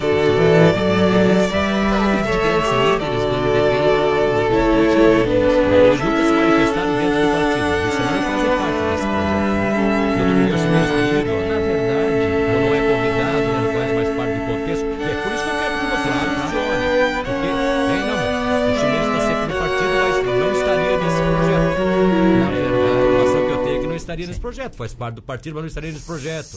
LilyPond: <<
  \new Staff \with { instrumentName = "violin" } { \time 4/4 \tempo 4 = 80 d''2 e''2 | d''2 cis''4 b'4 | e''4 fis''2. | e''2 fis''4 e''4~ |
e''1 | fis''2 g''4 fis''4~ | fis''4 e''4 fis''4 d''4 | cis''2 b'2 | }
  \new Staff \with { instrumentName = "violin" } { \time 4/4 a'4 d''2 cis''4 | a'2.~ a'8 gis'8 | a'2. b'4~ | b'4 a'2.~ |
a'1~ | a'2 b'4 cis''4 | d''2 cis''4 b'4~ | b'4 ais'4 fis'2 | }
  \new Staff \with { instrumentName = "viola" } { \time 4/4 fis'4 a'4 b'4 a'8 g'8 | fis'2 e'4 d'4 | e'4 d'2.~ | d'4 cis'4 d'4 cis'4~ |
cis'1 | d'2. cis'4 | b2 fis'2 | g'4 fis'8 e'8 d'2 | }
  \new Staff \with { instrumentName = "cello" } { \time 4/4 d8 e8 fis4 g4 a4 | d2 a4 b4 | cis'4 d'4. cis'8 b8 a8 | g4. fis8 e8 d8 a4~ |
a1 | d'4 cis'4 b4 ais4 | b4 gis4 ais4 b4 | e4 fis4 b,2 | }
>>